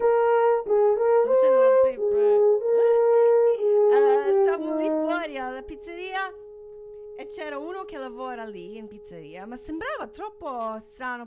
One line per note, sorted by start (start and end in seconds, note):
0.00 0.65 A#4
0.66 0.96 G#4
0.96 1.26 A#4
1.26 1.92 C5
1.97 2.61 G#4
2.61 3.58 A#4
3.58 4.23 G#4
4.23 4.56 G4
4.56 5.21 D#4
5.21 11.08 G#4